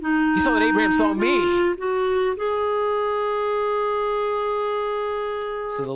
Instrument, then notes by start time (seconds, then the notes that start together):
clarinet
0.00 D#4
1.16 F4
1.77 F#4
2.36 G#4